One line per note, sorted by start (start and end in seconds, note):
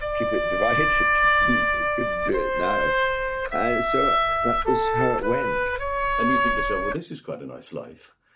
0.00 2.31 D5
2.32 3.48 C5
3.50 4.65 E5
4.65 5.21 A4
5.21 5.78 B4
5.78 6.94 C#5